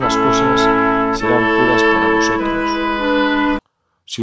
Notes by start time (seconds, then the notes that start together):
0.00 A2 C#4 E4 A4
1.18 A3 E4 A4 C#5
2.39 G#3 B4
2.98 D4